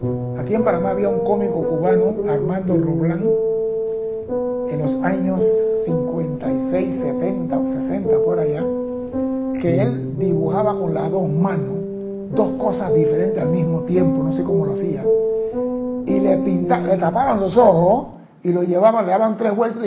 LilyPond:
\new Staff \with { instrumentName = "tuba" } { \time 4/4 \tempo 4 = 112 b,4 b4 ais4 b8 a8 | gis8 fis8 e4 a2 | b4 c'4 a4 b4 | c'4 b4 c'4 a4 |
b4 c'4 c4 g4~ | g2. c'8 b8 | a4 b4 c'4 g4 | a4 b4 c'4 f4 | }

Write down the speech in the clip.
Aquí en Panamá había un cómico cubano, Armando Roblán, en los años 56, 70 o 60 por allá, que él dibujaba con las dos manos dos cosas diferentes al mismo tiempo, no sé cómo lo hacía, y le pintaban, le tapaban los ojos y lo llevaban, le daban tres vueltas y